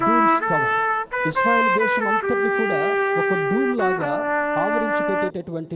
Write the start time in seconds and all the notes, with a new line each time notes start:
0.00 E4
0.40 A4
1.11 B4
1.35 C5
1.79 B4
2.00 A4
2.22 G4
3.77 F#4
4.01 D4